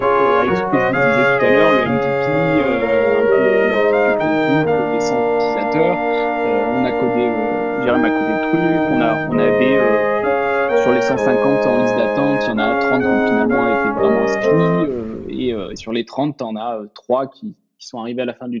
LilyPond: <<
  \new Staff \with { instrumentName = "trumpet" } { \time 4/4 \tempo 4 = 129 cis''4. dis''8 f''4 dis''4 | f''2. dis''4~ | dis''8 f''8 g''4 f''2~ | f''1~ |
f''4 g''2. | dis''2 f''4 g''4 | gis''2. f''4 | fis''4 f''4 dis''2 | }
  \new Staff \with { instrumentName = "horn" } { \time 4/4 gis'4 ais'8 c''8 cis''4 c''4 | cis''1 | c''4 ais'2.~ | ais'1~ |
ais'1 | c''2 cis''2 | c''2. gis'4~ | gis'2 ais'4 c''4 | }
  \new Staff \with { instrumentName = "trombone" } { \time 4/4 f'4 fis'4 gis'2~ | gis'2 ais'2 | dis'2 d'2~ | d'1~ |
d'4 dis'2.~ | dis'4 gis'2 ais'4 | dis'2. cis'4 | dis'4 cis'2 c'4 | }
  \new Staff \with { instrumentName = "tuba" } { \time 4/4 cis'4 fis4 cis4 gis4 | cis4 cis'8 c'8 ais8 gis8 g4 | gis4 dis4 ais2~ | ais1~ |
ais4 dis'2 dis4 | gis2 cis'4 ais4 | gis2. cis'4 | c'4 cis'4 g4 a4 | }
>>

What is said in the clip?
avec ce que je vous disais tout à l'heure, le MVP, un peu la petite pub Facebook, les 100 utilisateurs. on a codé, Jérém a codé le truc. On, a, on avait sur les 150 en liste d'attente, il y en a 30 qui ont finalement été vraiment inscrits. et sur les 30, en as 3 qui, qui sont arrivés à la fin du